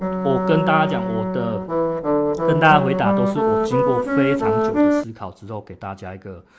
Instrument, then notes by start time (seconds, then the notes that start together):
bassoon
0.00 F#3
1.67 E3
2.02 D3
2.36 E3
2.69 F#3
3.02 G3
3.34 A3
3.70 B3
4.04 C#4
4.39 A3
4.73 D4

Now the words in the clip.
我跟大家讲，我的跟大家回答都是我经过非常久的思考之后给大家一个